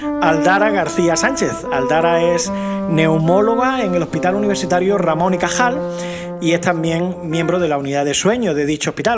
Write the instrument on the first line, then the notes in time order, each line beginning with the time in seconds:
bassoon
0.00 D4
0.83 E4
1.63 B3
2.44 G3
3.22 C4
4.09 C3
4.86 F3
7.29 F4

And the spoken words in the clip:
Aldara García Sánchez. Aldara es neumóloga en el Hospital Universitario Ramón y Cajal y es también miembro de la unidad de sueño de dicho hospital.